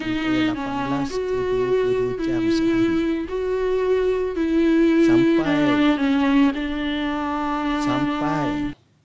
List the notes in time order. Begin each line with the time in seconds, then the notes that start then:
0.00 D#4
0.54 C#4
1.10 F#4
2.18 E4
3.28 F#4
4.35 E4
5.44 D4
5.97 C#4
6.55 D4